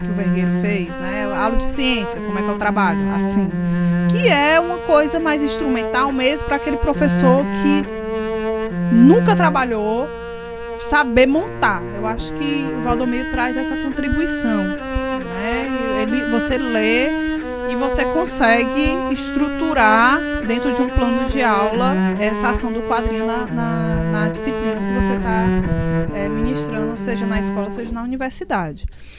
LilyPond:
\new Staff \with { instrumentName = "cello" } { \time 4/4 \tempo 4 = 69 f4 c'4 ais8 gis8 g4 | f4 ais4 a4 ais4 | f8 g8 a4 f4 ais4~ | ais4 ais,4 dis4 dis'4 |
d'4 c'8 ais8 c'8 d'8 dis'4 | b4 c'4 cis'8. c'16 d'8 b8 | c'8 a8 fis8 gis8 a4 e4 | a8 g8 fis8 e8 d4 g4 | }